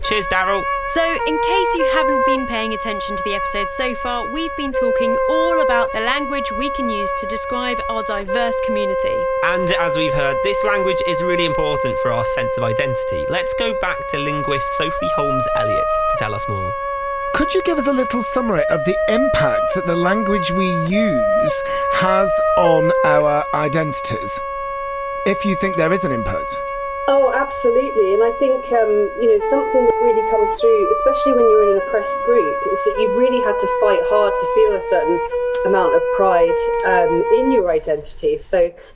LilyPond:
\new Staff \with { instrumentName = "flute" } { \time 4/4 \tempo 4 = 51 cis''4 ais'8 c''8 cis''2 | c''4 cis''2 c''4~ | c''2.~ c''8. cis''16~ | cis''8. dis''4 cis''2 dis''16~ |
dis''8. cis''4 dis''8 cis''8 dis''8 c''8 cis''16~ | cis''1~ | cis''4 a'4 d''4 cis''4 | b'4. ais'8 b'4 ais'4 | }